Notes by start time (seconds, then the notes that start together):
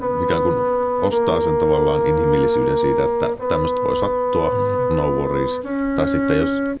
0.00 B3
1.10 A#3
3.38 B3
5.63 C#4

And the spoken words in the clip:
ikään kuin ostaa sen tavallaan inhimillisyyden siitä, että tämmöistä voi sattua, mm. no worries. Tai sitten jos,